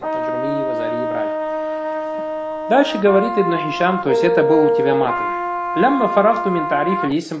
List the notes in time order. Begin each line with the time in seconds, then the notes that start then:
0.02 D#4
3.05 F4
4.06 A#3
5.06 F4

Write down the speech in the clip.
в Аджруми, и в Азари брали. Дальше говорит Ибн Хишам, то есть это был у тебя матан. Лямма фарафту мин тариф лисм,